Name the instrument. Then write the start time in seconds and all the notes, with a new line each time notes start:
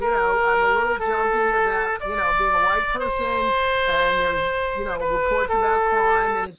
oboe
0.00 A#4
0.99 A4
2.00 D5
2.99 C5
4.99 B4
5.48 A4